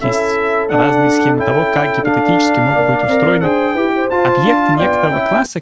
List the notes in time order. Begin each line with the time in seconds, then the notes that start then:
0.00 C#4 E4 A4 E5
0.68 D4 F#5
1.37 C#4 E4 G5
2.01 D4 F5
2.72 A#3 D5
3.07 C4 A#4
3.40 D4 G#4 C5 G5
3.72 E4 G4 B4
3.95 C5
4.10 F4 A5
4.43 D4 F5
4.77 B3 D5 G5
5.09 C#4 E4 E5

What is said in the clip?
есть разные схемы того, как гипотетически могут быть устроены объекты некоторого класса,